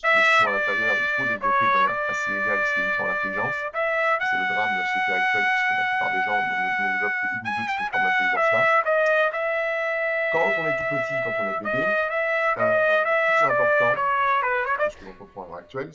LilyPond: \new Staff \with { instrumentName = "trumpet" } { \time 4/4 \tempo 4 = 129 e''4 d''2 cis''4 | d''1 | e''4 fis''2.~ | fis''1 |
gis''8 g''16 gis''16 fis''4 e''4 dis''4 | e''1~ | e''4 dis''4 e''4 dis''4 | e''4 d''4 cis''4 b'8 cis''16 d''16 | }